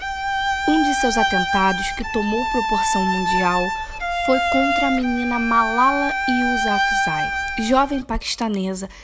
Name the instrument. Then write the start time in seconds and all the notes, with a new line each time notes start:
violin
0.00 G5
2.03 A5
4.00 F5
5.02 G5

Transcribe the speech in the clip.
Um de seus atentados, que tomou proporção mundial, foi contra a menina Malala Yousafzai, jovem paquistanesa